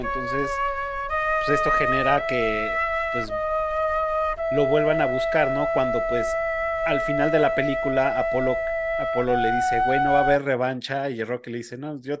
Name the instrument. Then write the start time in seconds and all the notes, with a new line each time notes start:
flute
0.02 C#5
1.09 D#5
2.17 E5
3.27 D#5
4.36 E5
9.26 F#5